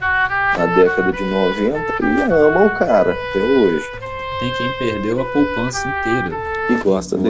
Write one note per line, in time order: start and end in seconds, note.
0.01 0.29 F#4
0.29 0.57 G4
0.57 0.85 A4
0.85 1.12 F#4
1.12 1.69 B4
1.74 2.00 A4
2.00 2.29 G4
2.29 2.86 F#4
2.87 4.01 B4
4.01 5.15 C5
5.16 5.72 B4
5.72 6.30 G4
6.30 6.84 A4